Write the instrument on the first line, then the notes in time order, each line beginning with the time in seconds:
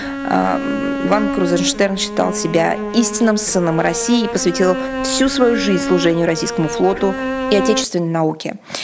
cello
0.00 C#4
1.73 G#3
3.49 A#3
4.36 C4
5.26 C#4
6.09 A#3
6.98 C4